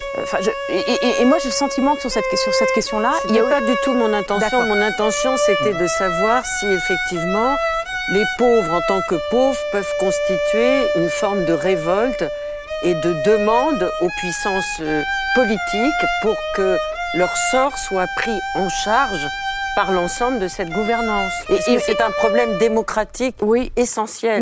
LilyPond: \new Staff \with { instrumentName = "violin" } { \time 4/4 \tempo 4 = 84 cis''2. c''4 | cis''2 fis''4 d''4 | e''4 fis''4 e''4 fis''8. e''16~ | e''8. d''2.~ d''16~ |
d''4.~ d''16 dis''2 gis''16~ | gis''8. g''4 f''4 dis''4 f''16~ | f''8. g''2.~ g''16~ | g''4 f''4 dis''8 d''4. | }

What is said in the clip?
Enfin, et, moi, j'ai le sentiment que sur cette, sur cette question-là, il n'y a pas du tout mon intention. Mon intention, c'était mmh. de savoir si effectivement les pauvres, en tant que pauvres, peuvent constituer une forme de révolte et de demande aux puissances politiques pour que leur sort soit pris en charge par l'ensemble de cette gouvernance. Et, c'est un problème démocratique oui. essentiel.